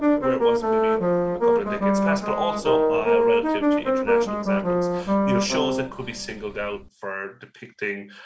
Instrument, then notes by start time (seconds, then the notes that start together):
bassoon
0.00 D4
0.20 C4
0.39 A#3
0.61 A3
0.99 F3
1.39 A#3
1.65 G#3
1.79 G3
2.21 G#3
2.63 D#3
3.03 A#3
3.42 D#4
3.60 D4
3.84 C4
4.06 A#3
4.25 G#3
4.44 G3
4.62 F3
5.06 G3
5.48 C3